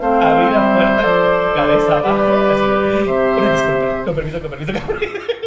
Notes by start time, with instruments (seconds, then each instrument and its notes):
0.00 bassoon A3, clarinet C4, oboe C5, flute F5
0.52 bassoon G3, flute E5
1.00 bassoon F3, clarinet A4, flute D5
1.54 bassoon D3
2.03 bassoon G3, clarinet G4, oboe B4
3.05 bassoon C3, oboe C5, flute E5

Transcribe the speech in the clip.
Abrí la puerta, cabeza abajo, así de, una disculpa, con permiso, con permiso, con permiso.